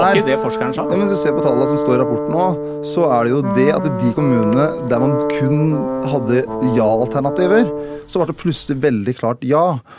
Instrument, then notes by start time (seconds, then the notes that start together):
bassoon
0.00 A3
0.74 D3
3.40 G3
3.75 F#3
4.14 E3
4.92 D3
5.68 C3
6.44 A2
7.23 D3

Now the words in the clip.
Det var ikke det forskeren sa. Ja, men hvis du ser på tallene som står i rapporten nå, så er det jo det at i de kommunene der man kun hadde ja-alternativer, så ble det plutselig veldig klart ja.